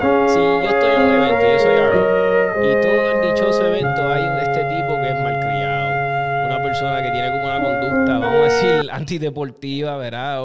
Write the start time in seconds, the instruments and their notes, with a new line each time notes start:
0.00 trombone C#4, tuba C#4, horn G#4, trumpet F5
0.61 trombone G#4, horn C#5
0.95 tuba C4
1.26 tuba A#3, trombone A#4
1.57 tuba G#3
1.90 tuba F#3, trumpet D#5
2.52 tuba G#3, trombone G#4, horn C5
3.79 tuba C#3, horn C#5, trumpet F5
7.58 tuba C#4
7.90 tuba C4
8.20 tuba A#3, trombone A#4, trumpet F#5